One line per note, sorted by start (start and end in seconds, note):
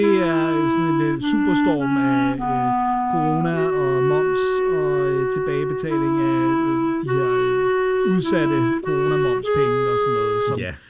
0.00 1.18 E4
1.19 1.76 D4
1.76 2.35 C#4
2.36 3.53 B3
3.53 5.87 F#4
5.87 7.05 E4
7.05 8.21 F#4
8.21 8.80 E4
8.82 9.41 F#4
9.43 10.58 G#4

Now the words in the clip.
ja. det er øh, sådan en øh, superstorm af øh, corona og moms og øh, tilbagebetaling af øh, de her øh, udsatte corona-momspenge og sådan noget, som, Ja.